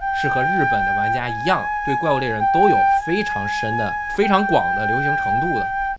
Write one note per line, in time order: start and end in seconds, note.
0.00 1.19 G5
1.22 2.40 G#5
2.40 2.98 G5
2.98 4.17 G#5
4.20 5.96 G5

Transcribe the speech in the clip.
是和日本的玩家一样，对怪物猎人都有非常深的、非常广的流行程度的